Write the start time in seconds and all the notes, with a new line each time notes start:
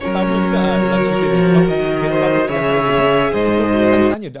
0.00 F#3 C#4 A#4 C#5
0.82 F#4
1.27 F3
1.67 D#3 D#5
2.09 C5
2.48 C#3 G#4 C#5 E5
3.31 G#2 C5 D#5
3.73 F#4